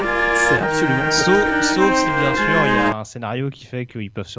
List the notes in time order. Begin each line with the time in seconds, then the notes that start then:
0.00 A#3 F4 D5 G#5
0.59 D#3 D#4 A#4 G5
1.18 D#4
1.49 D4
1.75 C4 C5
2.08 A#3
2.35 G#3 F4 G#5
2.65 D#4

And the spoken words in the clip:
C'est absolument. Sauf, sauf, si bien sûr il y a un scénario qui fait qu'ils peuvent se